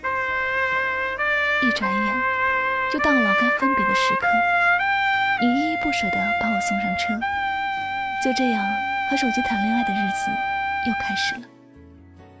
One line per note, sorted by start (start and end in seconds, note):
0.03 1.18 C5
1.18 1.78 D5
1.81 2.98 C5
2.98 3.58 D5
3.60 4.20 C5
4.21 4.79 F5
4.79 5.38 G5
5.38 7.18 F5
7.20 11.38 G5